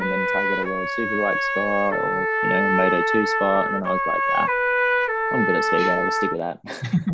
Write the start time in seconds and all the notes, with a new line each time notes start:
0.00 B4
0.64 C#5
1.91 A4
3.84 C#5
4.47 B4
5.08 A4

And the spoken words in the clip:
and then try to get a world superbike spot or, you know, a Moto 2 spot? And then I was like, ah, I'm good at speedway. I'll stick with that.